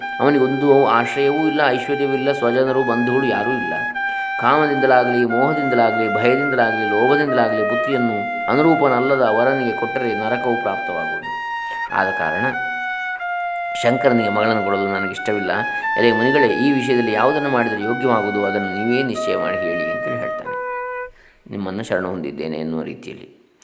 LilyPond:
\new Staff \with { instrumentName = "trumpet" } { \time 4/4 \tempo 4 = 91 g''1 | gis''2 g''2 | f''2 g''4 dis''4 | f''2 g''2~ |
g''4 ais''4 gis''4 fis''4 | f''2. fis''8 gis''8 | a''4 gis''2 fis''4~ | fis''4 dis''2 b'4 | }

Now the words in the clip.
ಅವನಿಗೊಂದು ಆಶ್ರಯವೂ ಇಲ್ಲ, ಐಶ್ವರ್ಯವೂ ಇಲ್ಲ, ಸ್ವಜನರು, ಬಂಧುಗಳು ಯಾರೂ ಇಲ್ಲ. ಕಾಮದಿಂದಲಾಗಲಿ, ಮೋಹದಿಂದಲಾಗಲಿ, ಭಯದಿಂದಲಾಗಲಿ, ಲೋಭದಿಂದಲಾಗಲಿ ಪುತ್ರಿಯನ್ನು ಅನುರೂಪನಲ್ಲದ ವರನಿಗೆ ಕೊಟ್ಟರೆ ನರಕವು ಪ್ರಾಪ್ತವಾಗುವುದು. ಆದ ಕಾರಣ ಶಂಕರನಿಗೆ ಮಗಳನ್ನು ಕೊಡಲು ನನಗಿಷ್ಟವಿಲ್ಲ. ಎಲೆ ಮುನಿಗಳೇ, ಈ ವಿಷಯದಲ್ಲಿ ಯಾವುದನ್ನು ಮಾಡಿದರೆ ಯೋಗ್ಯವಾಗುವುದು ಅದನ್ನು ನೀವೇ ನಿಶ್ಚಯ ಮಾಡಿ ಹೇಳಿ ಅಂತೇಳಿ ಹೇಳ್ತಾನೆ. ನಿಮ್ಮನ್ನು ಶರಣ ಹೊಂದಿದ್ದೇನೆ ಎನ್ನುವ ರೀತಿಯಲ್ಲಿ.